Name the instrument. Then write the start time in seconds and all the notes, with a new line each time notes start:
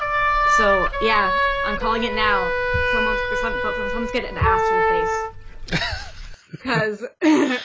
oboe
0.00 D5
0.92 C#5
1.80 B4
4.43 A4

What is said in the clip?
So yeah, I'm calling it now. Someone's some, someone's getting an ass to the face. Because